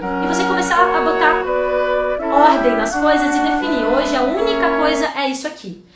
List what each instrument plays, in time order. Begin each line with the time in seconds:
0.00 bassoon F#3, clarinet C#4, oboe A#4, flute F#5
0.74 bassoon A#3, clarinet F#4, oboe C#5
1.44 bassoon B3, oboe B4, flute D5
2.17 bassoon C#4, clarinet E4, oboe A4, flute E5
2.54 oboe G4
2.90 clarinet D4, bassoon D4, oboe F#4, flute F#5
3.59 bassoon G#3, oboe B4, flute E5
4.36 bassoon A#3, clarinet C#4, oboe C#5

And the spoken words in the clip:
e você começar a botar ordem nas coisas e definir. Hoje a única coisa é isso aqui.